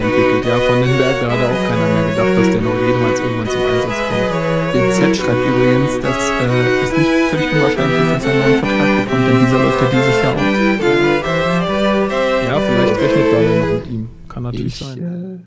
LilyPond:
<<
  \new Staff \with { instrumentName = "violin" } { \time 4/4 \tempo 4 = 139 b'4 dis''4 fis''4 e''8 dis''8 | cis''2 b'2 | dis''4 e''8 dis''8 cis''2 | b'2 e''4 fis''4 |
gis''4 fis''4 e''4 fis''4 | g''4 e''2 f''4 | g''4 f''4 e''4 d''4 | e''4 d''4 c''4 b'4 | }
  \new Staff \with { instrumentName = "violin" } { \time 4/4 fis'4 b'4 cis''4 b'4~ | b'4 ais'4 fis'2 | b'2. ais'4 | fis'2 cis''4 b'4~ |
b'4. a'8 g'4 a'4 | b'4 g'4 c''2 | b'4 a'8 b'8 c''4 b'4 | c''4 b'4. a'4 gis'8 | }
  \new Staff \with { instrumentName = "viola" } { \time 4/4 dis'4 fis'2 gis'4~ | gis'4 fis'8 e'8 dis'2 | fis'4 gis'2 fis'8 e'8 | dis'2 gis'4 fis'4 |
e'4 dis'4 b4 c'4 | d'4 c'4 g'4 a'4 | d'8 e'8 f'4 g'2~ | g'4. f'8 e'2 | }
  \new Staff \with { instrumentName = "cello" } { \time 4/4 b,4 b4 ais4 gis8 fis8 | e4 fis4 b,2 | b8 ais8 gis8 fis8 e4 fis4 | b,2 cis'4 dis'4 |
e'4 b4 e4 a4 | g4 c'4. b8 a4 | g4 d4 e8 f8 g4 | c'4 g4 a4 e4 | }
>>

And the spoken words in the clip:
entwickelt. Ja, Vandenberg, da hat auch keiner mehr gedacht, dass der noch jemals irgendwann zum Einsatz kommt. BZ schreibt übrigens, dass äh, es nicht völlig unwahrscheinlich ist, dass er einen neuen Vertrag bekommt, denn dieser läuft ja dieses Jahr aus. Ah ja. Ja, vielleicht rechnet Dardai noch mit ihm. Kann natürlich ich, sein.